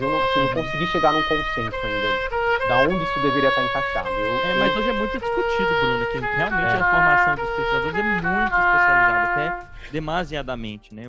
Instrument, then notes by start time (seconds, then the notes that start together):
oboe
0.00 C5
0.55 D#5
1.72 C5
2.31 A#4
2.59 C5
2.89 C#5
4.04 C5
5.21 A#4
6.21 G#4
6.50 F#4
6.78 F4
7.37 A#4
7.92 G#4
8.23 F#4
8.50 F4